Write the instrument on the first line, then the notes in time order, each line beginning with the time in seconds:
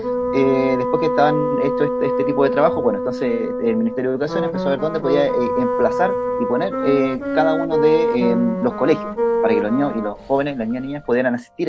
bassoon
0.00 B3
4.27 E3
4.52 F#3
4.76 G#3
5.01 E3
5.25 B3
6.69 C4
7.19 C#4
7.69 A#3
8.18 F#3
8.68 G#3
9.15 A#3
9.65 G#3